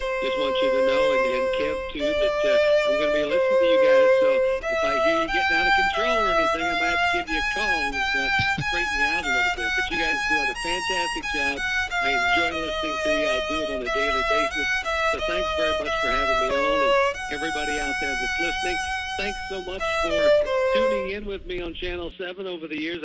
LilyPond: \new Staff \with { instrumentName = "violin" } { \time 4/4 \tempo 4 = 91 c''2. d''4~ | d''4 c''2 e''4 | g''4 e''4 f''4 gis''4 | g''4 gis''4 f''8 fis''8 gis''4 |
ais''4 gis''8 fis''8 f''4 dis''4~ | dis''4 e''4 fis''8 e''8 dis''4 | e''4 cis''4 fis''2~ | fis''2 e''8 d''8 c''4 | }